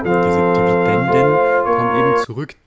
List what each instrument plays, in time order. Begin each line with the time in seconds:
0.00 tuba F3, trombone C4, horn A4, trumpet F5
1.07 tuba A3, trombone F4, horn C5
1.64 tuba A#3, horn A#4, trumpet C#5